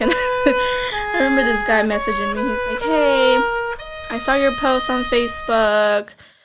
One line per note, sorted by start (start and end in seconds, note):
0.00 0.91 B4
0.91 1.87 G#4
1.90 2.35 C#5
2.35 2.80 B4
2.80 3.75 A#4
3.78 5.68 D#5